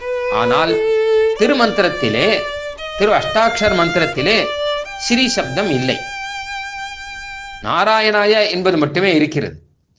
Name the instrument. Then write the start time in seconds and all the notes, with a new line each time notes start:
violin
0.00 B4
0.66 A4
1.36 D5
2.77 D#5
3.44 F5
4.16 D5
4.84 G5